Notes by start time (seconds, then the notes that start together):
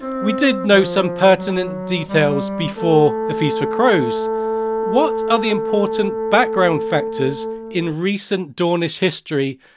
0.00 C4
0.70 F3
1.37 F#3
2.08 G3
2.74 A3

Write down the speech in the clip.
we did know some pertinent details before A Feast for Crows. What are the important background factors in recent Dornish history